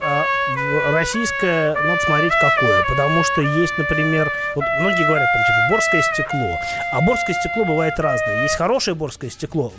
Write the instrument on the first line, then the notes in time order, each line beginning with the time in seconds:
trumpet
0.01 C#5
0.56 B4
1.13 C#5
1.74 D5
2.30 E5
2.57 D5
2.83 C#5
3.42 D5
4.60 E5
5.15 F5
5.70 E5
6.11 D#5
6.28 F5
8.01 D#5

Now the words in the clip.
А российское надо смотреть какое. Потому что есть, например, вот многие говорят там типа борское стекло. А борское стекло бывает разное. Есть хорошее борское стекло.